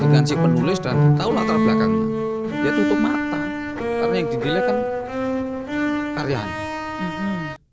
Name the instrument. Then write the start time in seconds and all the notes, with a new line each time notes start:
double bass
0.00 D3
0.34 E3
0.61 F#3
0.93 D3
1.28 A3
2.50 D4
3.79 A#3
4.44 B3
5.07 C4
5.67 D4
6.34 D#4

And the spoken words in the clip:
dengan si penulis dan tahu latar belakangnya. Ya tutup mata karena yang dinilai kan karyanya. Mm-mm.